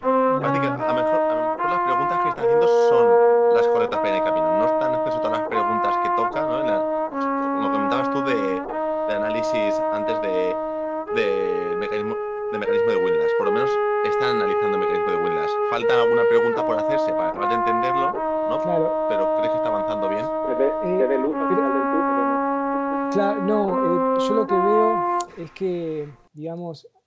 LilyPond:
\new Staff \with { instrumentName = "trombone" } { \time 4/4 \tempo 4 = 76 c'8 cis'8 dis'4 f'4 ais4~ | ais4 dis'2 f'4 | dis'4 cis'2 dis'4~ | dis'2 gis'2 |
ais'4 gis'2. | ais'4 dis'4 f'4 dis'4~ | dis'2. cis'4~ | cis'2 c'4 f'4 | }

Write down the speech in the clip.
Parece que a lo, mejor, a lo mejor las preguntas que están haciendo son las correctas para ir en el camino. No están haciendo todas las preguntas que toca, ¿no? como comentabas tú de, análisis antes de, de mecanismo de mecanismo de Winlas. Por lo menos están analizando el mecanismo de Winlas. Falta alguna pregunta por hacerse para acabar de entenderlo, ¿no? Claro. Pero ¿crees que está avanzando bien? ¿Se ve, eh, luz al final del túnel o no? claro, no. Eh, yo lo que veo es que, digamos,